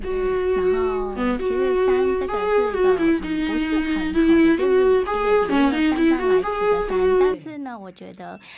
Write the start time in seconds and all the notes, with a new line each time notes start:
0.04 F#4
1.16 B3
1.39 F#4
2.28 G#4
2.74 F#4
2.98 E4
3.22 D#4
4.13 E4
4.57 F#4
5.06 G#4
5.49 C#4
5.71 D#4
5.96 E4
6.19 F#4
6.42 G#4
6.88 F#4